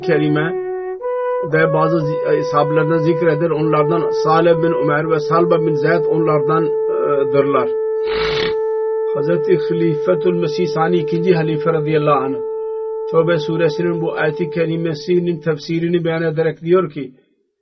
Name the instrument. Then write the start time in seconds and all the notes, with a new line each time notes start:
horn
0.00 F#4
1.00 B4
1.51 C#5
2.00 B4
3.50 A4
4.50 B4
5.03 A4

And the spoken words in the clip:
kerime de bazı sahabelerden zikreder. Onlardan Salih bin Ömer ve Salba bin Zeyd onlardandırlar. Hazreti Halifetul Mesih Sani ikinci halife radıyallahu anh Tövbe suresinin bu ayeti kerimesinin tefsirini beyan ederek diyor ki